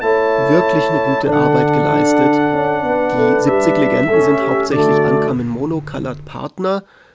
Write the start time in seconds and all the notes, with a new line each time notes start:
0.00 A3 E4 C#5 A5
1.24 D3 D4 A4
1.31 F#5
1.89 D4
2.52 C#4
2.83 B3 B4
3.16 A3
3.46 G3 E5
4.07 A3 C#4 A4
4.38 G4
4.69 D3 A3 F#4 D5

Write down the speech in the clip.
wirklich eine gute Arbeit geleistet. Die 70 Legenden sind hauptsächlich Uncommon Monocolored Partner.